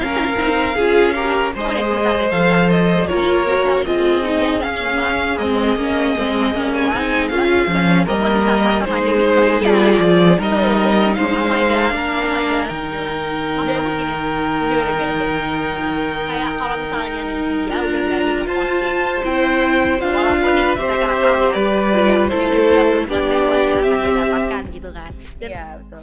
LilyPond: <<
  \new Staff \with { instrumentName = "violin" } { \time 4/4 \tempo 4 = 78 f''2 dis''4 f''8 dis''8 | cis''4 dis''4 f''4 dis''4~ | dis''8. gis''8. f''4 dis''4 c''8~ | c''8 d''4 dis''4 f''4.~ |
f''8 g''2.~ g''8~ | g''2. ais''4 | a''4 g''4 f''4 e''4 | d''4 c''4 d''4 e''4 | }
  \new Staff \with { instrumentName = "violin" } { \time 4/4 ais'4 gis'8 ais'8 c''2 | ais'4 gis'2.~ | gis'2~ gis'8 ais'4 gis'8~ | gis'4. ais'4 c''4 ais'8~ |
ais'1~ | ais'1 | c''2~ c''8 b'8 c''4 | b'4 a'4 g'2 | }
  \new Staff \with { instrumentName = "viola" } { \time 4/4 cis'8 dis'8 f'8 g'8 gis'4 a'4 | f'8 fis'8 f'8 dis'8 cis'4 c'8 cis'8 | c'8 cis'8 dis'8 f'8 cis'8 ais4 dis'8~ | dis'8 f'4 dis'2 d'8~ |
d'8 dis'2.~ dis'8~ | dis'2. f'4~ | f'4 e'4 f'4 g'4~ | g'8 f'8 e'4 d'4 c'4 | }
  \new Staff \with { instrumentName = "cello" } { \time 4/4 ais8 c'8 cis'4 gis4 f4 | ais4 c'4 cis'4 gis8 ais8 | gis8 ais8 c'8 cis'8 f8 g4 gis8~ | gis8 g8 f8 g4 gis4 ais8~ |
ais8 dis2.~ dis8~ | dis2 dis'4 d'4 | f'4 c'4 d'4 c'4 | g4 a4 b4 c'4 | }
>>